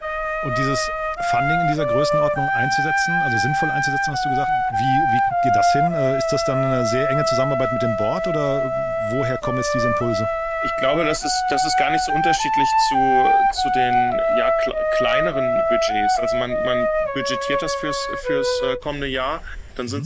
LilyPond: \new Staff \with { instrumentName = "flute" } { \time 4/4 \tempo 4 = 102 dis''2 f''4 d''4 | g''2. fis''4 | g''4 f''4 e''2~ | e''1 |
d''4 e''2 fis''4~ | fis''8 g''8 a''4 g''4 fis''4 | e''4 dis''4 e''4 fis''8 e''8 | dis''4 cis''2 b'4 | }